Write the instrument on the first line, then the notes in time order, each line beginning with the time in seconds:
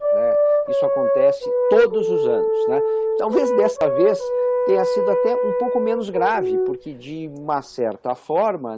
horn
0.00 D5
0.66 C#5
1.41 B4
1.89 A4
3.29 B4
3.75 C#5
4.19 B4
6.12 A#4
6.34 F#4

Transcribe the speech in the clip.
Né? Isso acontece todos os anos. Né? Talvez dessa vez tenha sido até um pouco menos grave, porque de uma certa forma,